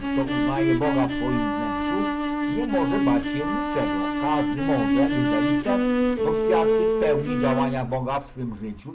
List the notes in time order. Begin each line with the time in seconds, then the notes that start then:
0.00 C#4
0.28 D4
0.55 E4
0.81 C#4
1.08 D4
2.68 C#4
3.23 D4
4.57 C#4
5.09 D4
5.65 B3
6.17 A3
7.25 B3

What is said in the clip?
kto uznaje Boga w swoim wnętrzu, nie może bać się niczego. Każdy może, jeżeli chce, doświadczyć pełni działania Boga w swym życiu